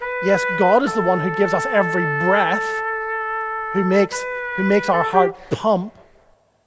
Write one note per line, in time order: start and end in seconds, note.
0.00 0.82 B4
0.85 4.11 A4
4.11 4.92 B4
4.92 5.13 A4
5.14 5.34 G4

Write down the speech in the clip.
yes, God is the one who gives us every breath, who makes, who makes our heart pump,